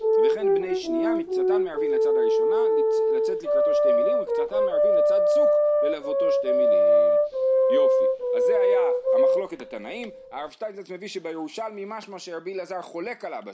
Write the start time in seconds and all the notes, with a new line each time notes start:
0.00 A4
0.39 G4
0.60 F#4
0.83 E4
1.27 F#4
1.73 A4
3.44 D5
4.27 A#4
4.51 C5
4.70 D5
6.01 C#5
6.44 D5
7.32 C5
8.19 B4
9.03 C5